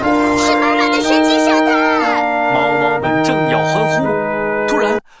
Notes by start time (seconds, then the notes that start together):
0.00 D4 F4 A#4 F5
1.01 D#4 G5
1.99 A#3 D4 F5
3.01 D#3 D#4 G5
4.01 G#3 G#4 B4